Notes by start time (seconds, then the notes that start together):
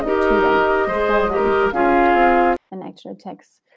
0.00 D#4 G4 D#5
0.07 A#4
0.87 G#3 G#4 C5
1.30 G4 A#4
1.71 C#4 F4 G#4 F5
2.13 C4